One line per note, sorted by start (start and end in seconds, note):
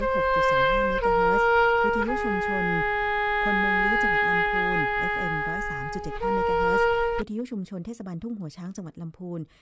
0.00 1.02 C5
1.02 2.05 A#4
2.07 6.20 G#4
6.20 7.22 A#4